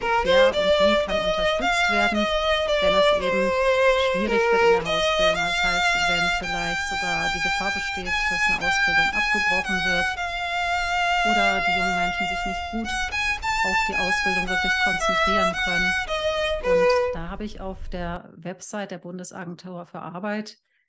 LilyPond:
\new Staff \with { instrumentName = "violin" } { \time 4/4 \tempo 4 = 112 ais'8 c''8 d''4 dis''4 f''4 | dis''4 d''4 c''2 | ais'4 dis''4 f''2 | g''2. gis''4 |
g''4 gis''4 fis''4 f''4~ | f''1 | fis''8 gis''8 a''4 gis''4 fis''4 | e''4 fis''4 dis''4 b'4 | }